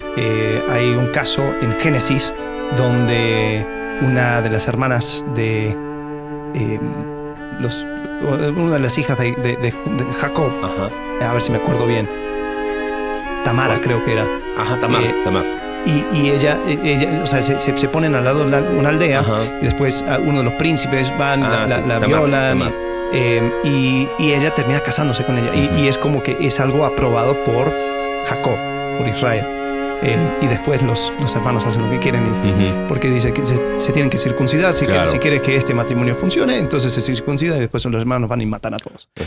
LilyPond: <<
  \new Staff \with { instrumentName = "violin" } { \time 4/4 \tempo 4 = 51 d''4 e''4 fis''4 g''4 | fis''1~ | fis''2~ fis''16 gis''4.~ gis''16~ | gis''16 fis''2 f''4 dis''8.~ |
dis''16 f''2. cis''8.~ | cis''16 fis''2 f''4.~ f''16~ | f''2. dis''4~ | dis''8 cis''2.~ cis''8 | }
  \new Staff \with { instrumentName = "violin" } { \time 4/4 a'1~ | a'2.~ a'16 b'8.~ | b'16 cis''4 b'8 a'8 gis'4 cis''8 b'16~ | b'16 ais'4 gis'2~ gis'8.~ |
gis'4.~ gis'16 ais'8 c''4 ais'8.~ | ais'16 cis''4 dis''4 cis''4.~ cis''16~ | cis''4 gis'4 ais'2 | gis'4 f'2. | }
  \new Staff \with { instrumentName = "viola" } { \time 4/4 fis'4 e'4 d'4 cis'4 | d'1~ | d'16 cis'4 d'4 dis'4 f'8.~ | f'16 fis'4 dis'4 cis'4 gis8.~ |
gis16 cis'2 c'4 f'8.~ | f'16 ais'4 gis'2~ gis'8.~ | gis'4 cis'2. | c'4 gis2. | }
  \new Staff \with { instrumentName = "cello" } { \time 4/4 d'4 cis'4 b4 a4 | d2~ d16 d'4 b8.~ | b16 ais4 b4 c'4 cis'8.~ | cis'16 dis'4 c'4 cis'4 c'8.~ |
c'16 cis'2 a4 ais8.~ | ais4~ ais16 c'4 cis'4.~ cis'16 | cis4 cis'8 c'8 ais8 gis8 fis4 | gis4 cis2. | }
>>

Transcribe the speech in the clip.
Eh, hay un caso en Génesis donde una de las hermanas de eh, los, una de las hijas de, de- de- de Jacob, Ajá. a ver si me acuerdo bien, Tamara ¿Cuál? creo que era, Ajá, Tamar, Eh, Tamar. Y, y ella, eh, ella, o sea, se, se- se ponen al lado de una aldea Ajá. y después ah, uno de los príncipes van, Ah, la, la- sí, la Tamar, violan y- eh, y, y ella termina casándose con ella. Y- Ujú. y, es como que es algo aprobado por Jacob, por Israel. Eh, y después los, los hermanos hacen lo que quieren y, porque dice que se, se tienen que circuncidar. Si, que- Claro. si quieres que este matrimonio funcione, entonces se circuncida y después los hermanos van y matan a todos.